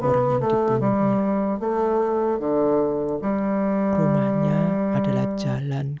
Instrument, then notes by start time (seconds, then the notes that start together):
bassoon
0.00 B3
0.40 A3
0.79 G3
1.59 A3
2.39 D3
3.21 G3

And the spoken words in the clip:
orang yang dibunuhnya. rumahnya adalah jalan